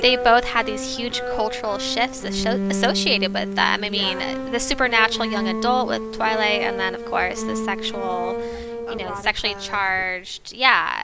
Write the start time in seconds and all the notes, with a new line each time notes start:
0.00 B3
0.55 C4
1.11 B3
1.66 C4
2.20 G3
4.02 C4
4.85 A#3
5.12 A3
6.24 A#3
7.35 A3
7.91 A#3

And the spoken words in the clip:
They both had these huge cultural shifts asso- associated with them. I mean, Yeah. the supernatural young adult with Twilight, and then of course the sexual, you know, sexually charged, yeah,